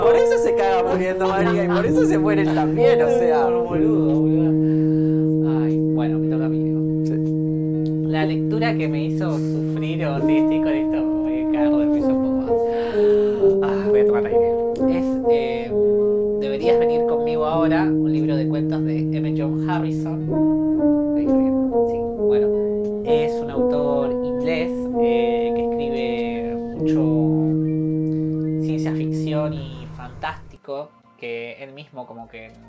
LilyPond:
\new Staff \with { instrumentName = "tuba" } { \time 4/4 \tempo 4 = 65 ais4 fis8 f8 dis4 ais4 | dis1~ | dis2. dis'4~ | dis'8 d'8 c'8 ais8 gis8 g8 gis8 ais8 |
c'8 ais8 gis4 ais4 dis4~ | dis2 dis'8 d'8 c'8 ais8 | gis4 ais8 b4. ais4~ | ais4 dis2. | }